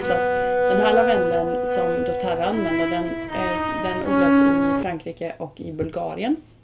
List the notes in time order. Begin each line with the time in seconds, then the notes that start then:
0.00 B3
2.51 E4
3.28 D#4
4.05 C#4